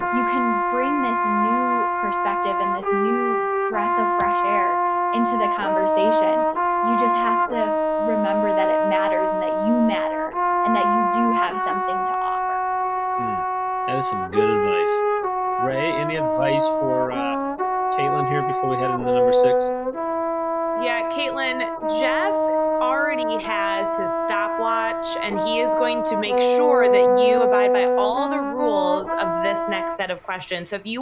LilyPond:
\new Staff \with { instrumentName = "trombone" } { \time 4/4 \tempo 4 = 64 f'2. g'4 | f'2 dis'4 f'4 | dis'2. f'4~ | f'16 fis'2. gis'8.~ |
gis'16 fis'8 e'8 dis'4 cis'8 fis'4~ fis'16~ | fis'16 b4 e'2 dis'8.~ | dis'4 e'2 dis'4 | b2 cis'8 d'8 e'4 | }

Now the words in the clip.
you can bring this new perspective and this new breath of fresh air into the conversation. You just have to remember that it matters and that you matter and that you do have something to offer. Mm, that is some good advice. Rae, any advice for uh, Caitlin here before we head into number six? Yeah, Caitlin, Jeff already has his stopwatch and he is going to make sure that you abide by all the rules of this next set of questions. So if you